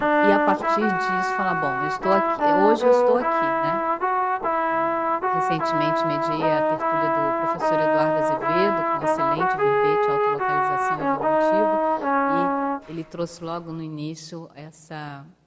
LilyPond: \new Staff \with { instrumentName = "trombone" } { \time 4/4 \tempo 4 = 150 d'4. e'8 fis'2~ | fis'4 e'4 d'4 b4 | e'2 fis'4 e'4~ | e'4 fis'4 e'2 |
dis'4 e'2 dis'4~ | dis'4 e'4. dis'8 e'8 fis'8 | gis'2 fis'4. cis'8 | dis'2 cis'2 | }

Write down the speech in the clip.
e a partir disso falar, bom, eu estou aqui, hoje eu estou aqui, né? É, recentemente mediei a tertúlia do professor Eduardo Azevedo com excelente verbete, autolocalização evolutiva e ele trouxe logo no início essa